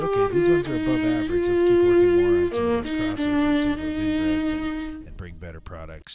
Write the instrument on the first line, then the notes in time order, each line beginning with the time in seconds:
viola
0.00 G4
0.31 F4
0.66 D#4
1.29 F4
2.51 A#3
2.84 D#4
3.16 D4
3.76 D#4